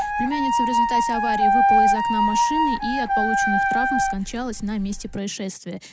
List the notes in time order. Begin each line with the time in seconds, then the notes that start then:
0.00 G#5
0.29 A#5
1.13 G#5
1.39 G5
1.94 A#5
2.79 G#5
3.08 G5